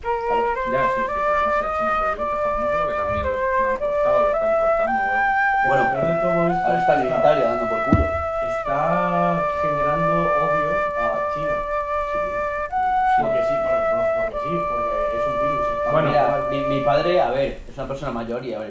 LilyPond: \new Staff \with { instrumentName = "flute" } { \time 4/4 \tempo 4 = 111 ais'4 c''4 d''4 dis''4 | d''2 c''4 d''4 | e''4 g''2 e''4 | fis''4 e''2. |
d''1~ | d''2.~ d''8 fis''8~ | fis''8 e''2 d''4.~ | d''1 | }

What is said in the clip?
Claro. Ya, sí, sí, el problema sea China, pero digo que Japón creo que también los- lo han cortado, lo están cortando o algo. Pero Bueno, lo peor de todo esto Ahora es está que en está, Italia dando por culo. está generando odio a China. Sí, tío. Sí. Porque sí, por- por- porque sí, porque es un virus. está Bueno, Mira, mi, mi padre, a ver, es una persona mayor y a ver,